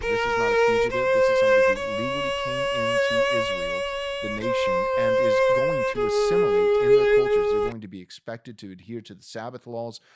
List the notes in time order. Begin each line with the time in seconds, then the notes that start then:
0.01 A#4
0.90 C5
1.75 C#5
4.41 C5
5.94 G#4